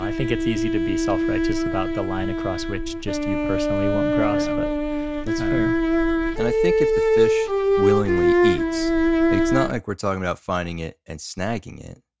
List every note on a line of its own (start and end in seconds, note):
0.00 3.05 E4
3.05 5.26 D4
5.26 6.35 E4
6.35 7.46 A4
7.46 8.02 G4
8.06 8.57 F4
8.57 9.68 E4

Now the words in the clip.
I think it's easy to be self righteous about the line across which just you personally won't cross, Yeah. but That's I fair. know. And I think if the fish willingly eats, it's not like we're talking about finding it and snagging it.